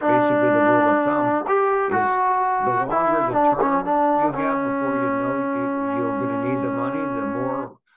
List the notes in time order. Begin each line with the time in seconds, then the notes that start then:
0.01 D4
1.47 G4
1.91 F#4
2.90 E4
3.32 D4
3.61 C#4
3.84 D4
4.34 C#4